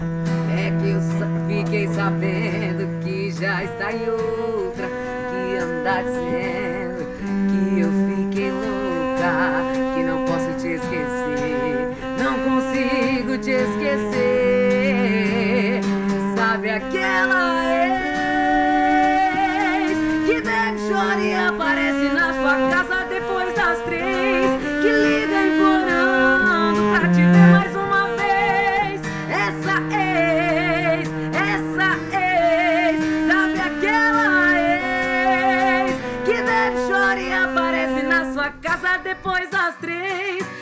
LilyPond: \new Staff \with { instrumentName = "cello" } { \time 4/4 \tempo 4 = 50 e2. ais4 | b2 g4 c'4~ | c'4 b4 c'4 gis4 | g2 c'4 d'4 |
dis'4 gis4 cis'8 c'8 ais4 | c'8 d'8 dis'8 c'8 gis8 f8 ais4 | dis2. dis'4 | d'4 c'4 b4 c'4 | }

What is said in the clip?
É que eu sa- fiquei sabendo que já está em outra, que anda dizendo que eu fiquei louca, que não posso te esquecer, não consigo te esquecer. Sabe aquela ex que bebe, chora e aparece na sua casa depois das três, que liga implorando pra te ver mais uma vez. Essa ex, essa ex, sabe aquela ex que bebe, chora e aparece na sua casa depois das três,